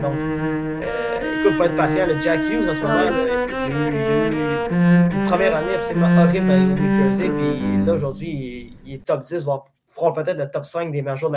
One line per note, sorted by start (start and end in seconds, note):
0.00 0.82 D#3
0.83 1.21 A#3
1.21 1.62 D#4
1.65 2.04 D#3
2.04 2.86 D#4
2.86 3.07 D4
3.08 3.27 C4
3.27 3.48 B3
3.51 3.71 C4
3.71 3.91 A#3
3.92 4.32 A3
4.32 4.69 A#3
4.69 5.11 F3
5.12 5.32 G3
5.36 5.55 A3
5.55 5.94 A#3
5.94 6.35 F3
6.35 6.76 F#3
6.79 7.20 G3
7.21 7.59 D3
7.59 8.00 G2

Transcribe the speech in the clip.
Donc, Euh, écoute, il faut être patient. Le Jack Hughes, en ce ah moment, il, y a eu, une première année absolument horrible au New Jersey. Mm. Puis là, aujourd'hui, il, est top 10, voire peut-être le top 5 des majors de